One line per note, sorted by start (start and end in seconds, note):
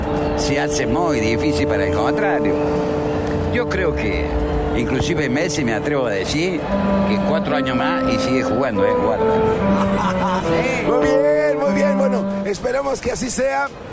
0.00 6.66 D3
6.66 7.46 G3
7.46 8.71 C4
8.73 9.14 B3
9.14 9.56 A3
9.58 10.00 G3
10.01 10.40 F#3
10.40 10.81 E3
10.81 11.64 D3
11.64 12.47 G3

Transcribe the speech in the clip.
se hace muy difícil para el contrario. Yo creo que inclusive Messi me atrevo a decir que cuatro años más y sigue jugando, ¿eh? Guarda. Muy bien, muy bien. Bueno, esperamos que así sea.